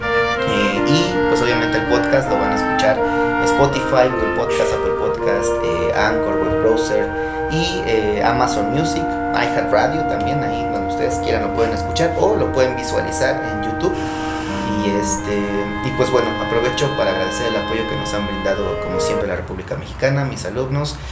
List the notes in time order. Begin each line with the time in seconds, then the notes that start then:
0.00 A#3 A#4 D5 F5
0.35 C4 C5
0.72 D4 F4 A#4
1.08 A#3 D4
1.48 D#4 G5
1.84 D4
2.21 C4 D#4 A4 F5
2.60 G5
2.95 A#3 D4 A#4 F5
3.70 C4 D#4 D#5
4.07 F4 A4
4.43 A#3 G4 A#4
5.15 F4 D5
5.93 D#3 D#4 D#5
6.68 G5
8.14 A#3 D4 F5
12.21 D#4 G5
14.45 G3 A#5
15.17 G#3 C5 G#5
18.51 G#4 D#5
18.90 A#3